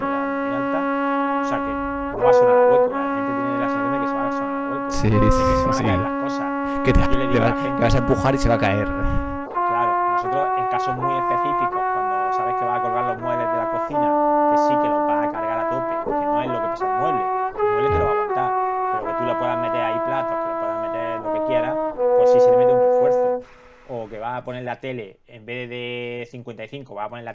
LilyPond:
\new Staff \with { instrumentName = "trombone" } { \time 4/4 \tempo 4 = 82 cis'2. b4 | cis'2. c'4 | cis'1~ | cis'4 f'4 fis'4 f'4 |
fis'2 e'4 d'4~ | d'4 e'4 d'8 e'8 fis'4 | gis'4 fis'4 e'2~ | e'4 dis'4 b2 | }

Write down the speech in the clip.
que te da muy alta, o sea que no va a sonar a hueco, que la gente tiene la sensación de que se va a sonar a hueco, de que se van a caer las cosas. Que Yo le digo a la gente, que vas a empujar y se va a caer. Claro, nosotros en casos muy específicos, cuando sabes que vas a colgar los muebles de la cocina, que sí que los vas a cargar a tope, porque no es lo que pesa el mueble, el mueble te lo va a aguantar, pero que tú le puedas meter ahí platos, que le puedas meter lo que quieras, pues sí se le mete un refuerzo. o que va a poner la tele, en vez de 55, va a poner la